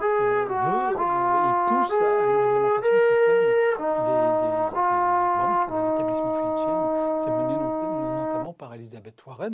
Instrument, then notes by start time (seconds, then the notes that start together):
trombone
0.00 G#4
0.48 F#4
0.97 F4
1.89 G#4
2.82 A#4
3.78 D#4
4.74 F4
5.68 D#4